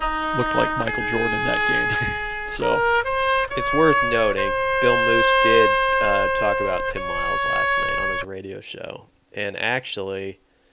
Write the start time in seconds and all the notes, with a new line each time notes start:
0.00 D#4
0.85 G#4
2.61 A#4
3.04 C5
3.49 C#5
4.36 C5
6.94 C#5